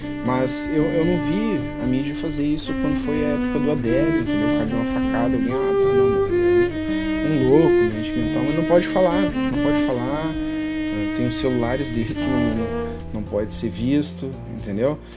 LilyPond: \new Staff \with { instrumentName = "viola" } { \time 4/4 \tempo 4 = 148 d'1~ | d'2~ d'8 c'4 b8~ | b4. e'4 d'4 c'8~ | c'4. g'2 f'8~ |
f'8 dis'2 f'4 dis'8~ | dis'2~ dis'8 d'8 c'8 d'8~ | d'8 dis'2.~ dis'8~ | dis'2 d'4 ais4 | }